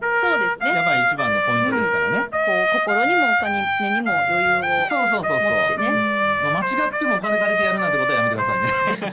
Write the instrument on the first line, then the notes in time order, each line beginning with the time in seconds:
trumpet
0.01 A#4
0.60 F5
1.17 D5
1.71 A#4
2.32 D#5
2.88 F5
3.44 G5
4.05 F5
4.62 G5
4.90 F5
5.22 D#5
5.77 D5
6.62 C5
6.92 D5
7.22 D#5
7.77 D5
8.38 C5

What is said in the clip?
そうですね。やっぱり一番のポイントですからね、うん、こう心にもお金にも余裕をそうそうそうそう。ね、まあ、間違ってもお金借りてやるなんてことはやめてくださいね。